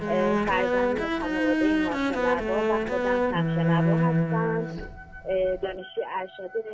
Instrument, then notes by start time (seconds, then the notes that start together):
cello
0.00 G#3
0.48 B3
0.99 E4
1.21 D#4
1.92 C#4
2.14 B3
2.39 A3
2.88 B3
3.34 E3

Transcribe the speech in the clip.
فرزند خانواده ناشنوا و خودم کمشنوا هستم دانشجوی ارشد